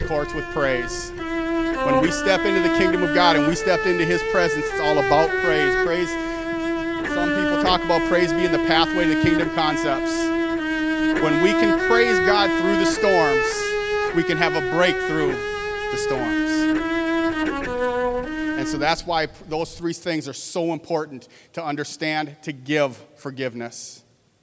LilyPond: \new Staff \with { instrumentName = "cello" } { \time 4/4 \tempo 4 = 102 f'2 e'4 c'8 d'8 | e'4 d'4 a'2 | g'4 fis'4 e'2 | d'4 e'2 dis'4 |
e'2 dis'4 e'4 | fis'4 e'4 a'4 gis'4 | fis'2 gis'4. dis'8~ | dis'8 e'4 dis'16 cis'16 b4 dis'4 | }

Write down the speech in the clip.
courts with praise. When we step into the kingdom of God and we step into his presence, it's all about praise. Praise, some people talk about praise being the pathway to the kingdom concepts. When we can praise God through the storms, we can have a breakthrough the storms. And so that's why those three things are so important to understand, to give forgiveness.